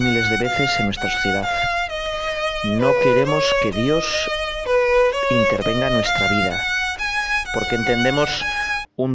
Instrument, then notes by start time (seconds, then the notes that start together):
violin
0.00 F#5
0.43 F5
0.96 F#5
1.42 F5
1.88 D#5
2.79 B4
3.24 C#5
3.72 D#5
4.65 B4
5.12 C#5
5.61 D#5
6.05 F5
6.50 F#5
6.99 G#5
7.45 F#5
8.39 G#5